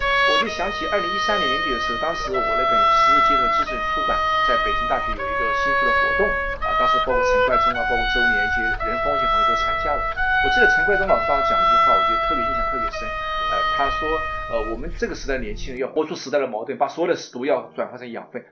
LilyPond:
\new Staff \with { instrumentName = "oboe" } { \time 4/4 \tempo 4 = 130 cis''4 dis''2.~ | dis''4 e''2. | dis''2.~ dis''16 cis''8.~ | cis''2~ cis''16 dis''4 b'8.~ |
b'16 e''8 fis''2~ fis''16 e''4~ | e''2 fis''2 | e''1 | dis''1 | }